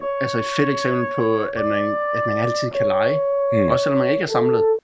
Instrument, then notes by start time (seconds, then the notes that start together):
horn
0.00 C#5
1.55 D5
2.72 C#5
4.28 A4